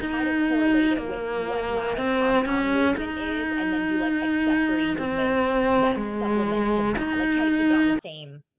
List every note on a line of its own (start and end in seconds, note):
0.00 0.97 D#4
0.97 1.97 A#3
1.97 2.45 C4
2.45 2.95 C#4
2.97 4.97 D#4
4.98 5.95 C4
5.95 6.95 G#3
6.97 7.97 D#4